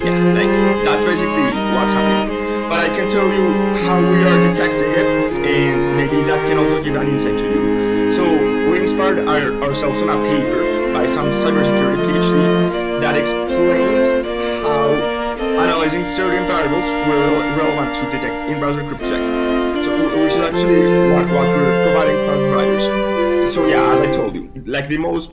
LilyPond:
<<
  \new Staff \with { instrumentName = "violin" } { \time 4/4 \tempo 4 = 79 c''4. cis''8 dis''4 c''4~ | c''4 cis''4 c''4 ais'4~ | ais'4 gis'2.~ | gis'8. c''2 d''4 dis''16~ |
dis''8. d''4 c''4 d''4~ d''16~ | d''16 dis''8 f''2.~ f''16~ | f''4 dis''4 d''4 c''4 | f''4 d''2 c''4 | }
  \new Staff \with { instrumentName = "violin" } { \time 4/4 gis'2 ais'4 gis'4~ | gis'1 | g'4 dis'2.~ | dis'8. gis'4 f'2~ f'16~ |
f'2.~ f'8. ais'16~ | ais'16 a'8 ais'2.~ ais'16~ | ais'4 f'4. g'8 a'4 | c''2 b'4 g'4 | }
  \new Staff \with { instrumentName = "viola" } { \time 4/4 f'4 dis'2.~ | dis'4 cis'4 dis'4 f'4 | dis'4 c'2.~ | c'8. dis'4. c'8 ais4 a16~ |
a8. ais4 c'4 ais8 a8 ais16~ | ais16 c'8 d'2.~ d'16~ | d'4 c'4 d'8 dis'16 e'16 f'4 | a'4 g'4. f'8 e'4 | }
  \new Staff \with { instrumentName = "cello" } { \time 4/4 f8 g8 gis4 g4 gis4 | g4 f4 dis4 cis4 | dis4 gis,2.~ | gis,8. gis4 a4 g4 f16~ |
f8. ais4 a4 ais4~ ais16~ | ais1~ | ais4 a4 ais4 f4~ | f4 g2 c4 | }
>>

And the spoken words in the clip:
yeah, like that's basically what's happening. But I can tell you how we are detecting it, and maybe that can also give an insight to you. So we inspired our, ourselves on a paper by some cybersecurity PhD that explains how analyzing certain variables were relevant to detect in-browser cryptojacking. So, which is actually what, what we're providing cloud providers. So yeah, as I told you, like the most